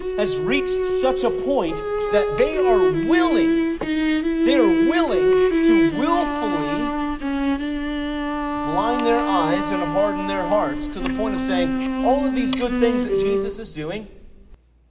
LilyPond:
\new Staff \with { instrumentName = "viola" } { \time 4/4 \tempo 4 = 142 fis'1 | gis'2 fis'4 e'4~ | e'4 dis'4 e'2 | fis'4 e'4 d'2~ |
d'4 cis'4 d'2~ | d'1~ | d'2 c'2~ | c'2 b4 g4 | }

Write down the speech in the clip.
has reached such a point that they are willing, they are willing to willfully blind their eyes and harden their hearts to the point of saying, all of these good things that Jesus is doing,